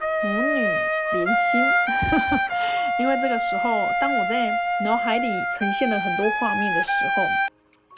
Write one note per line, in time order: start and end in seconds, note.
0.00 1.25 D#5
1.25 1.86 F5
1.86 2.49 G5
2.49 5.60 F5
5.60 6.22 G5
6.22 6.85 G#5
6.87 7.48 G5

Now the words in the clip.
母女。连心，因为这个时候，当我在脑海里呈现了很多画面的时候，